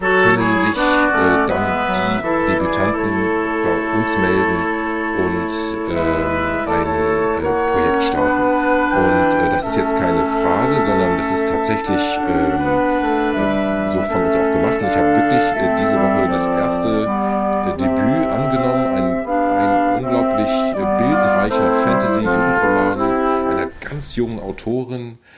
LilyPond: <<
  \new Staff \with { instrumentName = "flute" } { \time 4/4 \tempo 4 = 81 cis''4 d''4 e''4. d''8 | cis''1 | e''4 d''16 cis''8. fis''2 | g''4 e''2. |
fis''2 e''2 | f''4 e''4 d''2 | e''2 f''4 e''4 | d''4 c''4 a'4 g'4 | }
  \new Staff \with { instrumentName = "oboe" } { \time 4/4 a'8 gis'8 fis'4 b'4 a'8 gis'8 | a'1 | b'4 a'4 cis''4 b'4~ | b'4 a'2.~ |
a'4 b'2 a'4~ | a'2. g'4~ | g'1~ | g'8 f'8 e'4 f'4 e'4 | }
  \new Staff \with { instrumentName = "clarinet" } { \time 4/4 fis'8 e'8 d'8 cis'8 b4 e'4~ | e'1~ | e'2~ e'8 cis'8 d'4~ | d'4 cis'2. |
d'2. cis'4 | d'4 c'2 b4 | c'2 d'4 c'4 | b4 c'8. e'16 c'8 d'8 e'4 | }
  \new Staff \with { instrumentName = "bassoon" } { \time 4/4 fis4 b8 a8 gis8 fis8 e4 | a1 | gis4 a4 ais4 b4 | e4 a2. |
d'8 cis'8 b8 a8 g4 a4 | d4 a8 g8 f4 g4 | c4 c'4 b4 c'4 | g4 a8 g8 f8 b8 c'4 | }
>>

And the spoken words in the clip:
können sich äh, dann die Debütanten bei uns melden und ähm, ein äh, Projekt starten. Und äh, das ist jetzt keine Phrase, sondern das ist tatsächlich ähm, so von uns auch gemacht. Und ich habe wirklich äh, diese Woche das erste äh, Debüt angenommen, ein ein unglaublich äh, bildreicher Fantasy-Jugendroman einer ganz jungen Autorin,